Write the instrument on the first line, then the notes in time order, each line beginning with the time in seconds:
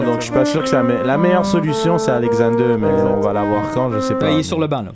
bassoon
0.00 D#4
0.30 D4
0.58 C4
1.12 G3
1.65 A3
2.22 A#3
2.80 D#3
3.32 D#4
3.90 C4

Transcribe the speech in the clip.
Donc, je suis pas sûr que c'est la, me- la meilleure solution, c'est Alexander, mais Exact. on va l'avoir quand, je sais pas. Il est sur le banc, là.